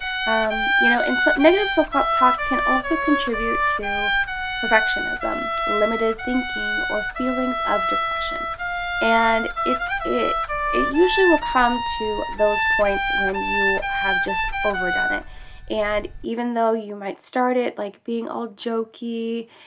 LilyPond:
\new Staff \with { instrumentName = "oboe" } { \time 4/4 \tempo 4 = 126 fis''4 g''4 fis''4 g''4 | e''4 d''4 cis''4 d''4 | g''4 fis''2 e''4~ | e''4 fis''2 e''4~ |
e''2 f''2 | e''8 f''16 g''16 e''4 d''4 a''4 | ais''2 a''4 g''4 | a''4 g''4 a''8 g''8 fis''4 | }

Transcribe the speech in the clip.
Um, you know, and so negative self talk can also contribute to perfectionism, limited thinking, or feelings of depression. And it's it it usually will come to those points when you have just overdone it. And even though you might start it like being all jokey